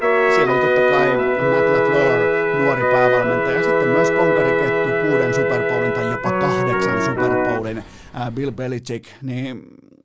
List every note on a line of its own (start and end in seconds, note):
0.00 0.46 A#3
0.00 1.38 F#4
0.00 0.47 C#5
0.00 0.46 E5
0.46 0.92 B3
0.46 6.71 B4
0.46 1.15 D#5
0.93 1.38 B2
1.17 2.79 E5
1.38 2.77 E3
1.38 2.76 G#4
2.77 3.22 B3
2.77 3.23 F#4
2.77 3.21 D#5
3.21 6.22 E3
3.21 6.22 G#4
3.21 6.21 E5
6.22 6.69 F#3
6.22 6.92 F#4
6.22 7.15 C#5
6.71 7.15 F#2
6.71 7.16 A#4
6.94 7.13 E4
7.13 7.61 B2
7.13 7.59 D#4
7.13 7.62 F#4
7.13 7.62 B4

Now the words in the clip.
siellä oli totta kai Matt LaFleur, nuori päävalmentaja, ja sitten myös konkarikettu kuuden Super Bowlin tai jopa kahdeksan Super Bowlin Bill Belichick, niin